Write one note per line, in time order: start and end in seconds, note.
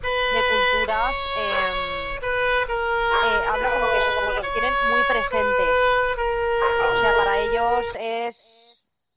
0.03 0.87 B4
0.87 2.20 C#5
2.21 2.66 B4
2.68 3.52 A#4
3.52 4.40 B4
4.42 5.30 C#5
5.31 6.16 B4
6.16 7.93 A#4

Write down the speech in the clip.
de culturas eh, eh, habla como que eso, como los tienen muy presentes. O sea, para ellos es